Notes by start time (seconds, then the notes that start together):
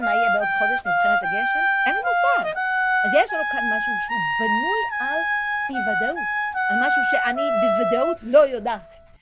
0.00 F5
0.39 G5
0.84 F5
1.22 G5
2.03 F5
2.43 D#5
2.54 F#5
3.27 G#5
4.08 A#5
4.89 G#5
5.72 F#5
6.14 G#5
6.53 F#5
7.34 E5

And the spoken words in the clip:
מה יהיה בעוד חודש מבחינת הגשם? אין לי מושג. אז יש לנו כאן משהו שהוא בנוי על אי-ודאות, על משהו שאני בוודאות לא יודעת,